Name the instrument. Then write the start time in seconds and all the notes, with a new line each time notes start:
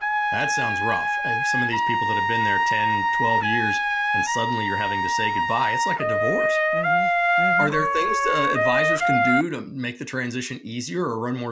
trumpet
0.00 G#5
1.71 A#5
3.42 G#5
4.27 A#5
5.99 D#5
6.83 F5
7.71 C#5
8.54 D#5
9.00 F5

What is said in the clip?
That sounds rough. Uh, some of these people that have been there 10, 12 years, and suddenly you're having to say goodbye. It's like a divorce. Mm-hmm. Mm-hmm. Are there things uh, advisors can do to make the transition easier or run more